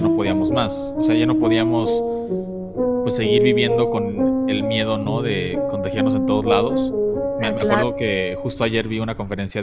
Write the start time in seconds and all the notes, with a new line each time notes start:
0.00 E4
0.25 D#4
0.49 C#4
0.95 D#4
1.41 E4
1.83 A#3
2.28 F#3
2.76 B3
3.22 G#3
3.67 A#3
4.17 C4
4.59 C#4
5.04 C#3
5.52 C#4
5.96 C4
6.45 A#3
6.69 C4
6.90 G#3
7.13 C#4